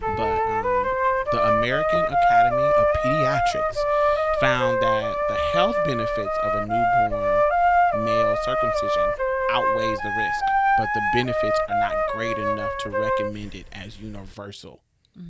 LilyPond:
\new Staff \with { instrumentName = "flute" } { \time 4/4 \tempo 4 = 144 a'4. b'8 c''4 d''4 | dis''4 f''4 d''4 dis''4 | f''8 dis''8 d''4 dis''8 d''8 c''4 | d''2. dis''4 |
f''4 d''4 f''4 d''4 | dis''4 d''4 c''2 | gis''4 g''4 gis''4 dis''4 | f''8 dis''8 cis''2 c''4 | }